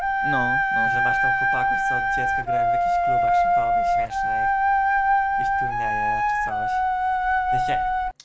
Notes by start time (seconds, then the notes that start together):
0.00 G5
2.45 F5
4.09 G5
5.69 G#5
6.49 F#5